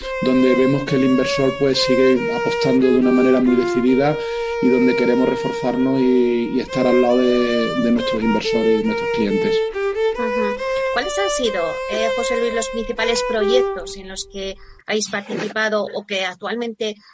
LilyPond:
\new Staff \with { instrumentName = "violin" } { \time 4/4 \tempo 4 = 139 c''2 cis''2 | c''4 ais'4. gis'8 g'4 | f'4 ais'2.~ | ais'2.~ ais'8 c''8~ |
c''8 d''2 c''8 ais'8 a'8~ | a'8 ais'4 a'4 g'8 a'8 b'8~ | b'8 c''4 d''4 c''4.~ | c''2 b'4 g'4 | }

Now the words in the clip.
donde vemos que el inversor pues sigue apostando de una manera muy decidida y donde queremos reforzarnos y, estar al lado de, nuestros inversores y de nuestros clientes. ¿Cuáles han sido, eh, José Luis, los principales proyectos en los que habéis participado o que actualmente